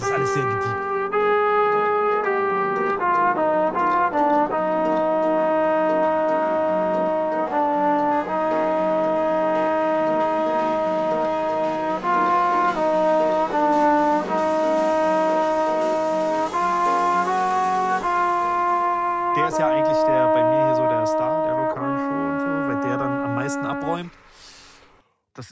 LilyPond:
\new Staff \with { instrumentName = "trombone" } { \time 4/4 \tempo 4 = 80 g'4. gis'4. g'4 | f'8 dis'8 f'8 d'8 dis'2~ | dis'2 d'4 dis'4~ | dis'1 |
f'4 dis'4 d'4 dis'4~ | dis'2 f'4 fis'4 | f'2 dis'2~ | dis'4 cis'2. | }